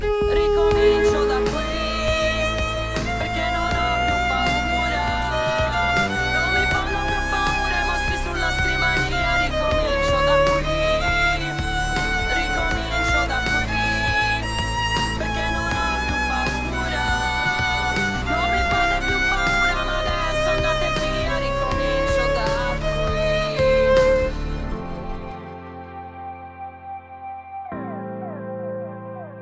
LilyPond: \new Staff \with { instrumentName = "violin" } { \time 4/4 \tempo 4 = 79 gis'2 dis''2 | f''2. dis''8 f''8 | fis''4 gis''2 fis''4 | f''8 dis''8 cis''4 dis''8 f''8 fis''4~ |
fis''4 f''8 fis''8 gis''4 ais''4 | gis''2 fis''2 | f''4 fis''8 f''8 dis''2 | cis''2 dis''4 c''4 | }